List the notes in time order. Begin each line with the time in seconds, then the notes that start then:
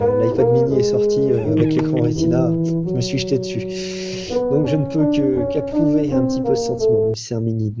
0.00 B3
0.37 A#3
0.69 G#3
1.44 D#3
2.16 E3
2.84 F#3
4.30 B3
4.64 C#4
4.98 D4
5.36 C#4
5.72 D4
6.10 C4
6.44 A#3
6.79 A3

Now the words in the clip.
Hein. L'iPad mini est sorti euh, avec l'écran Retina. Je me suis jeté dessus. Donc je ne peux qu'approuver un petit peu ce sentiment, même c'est un mini de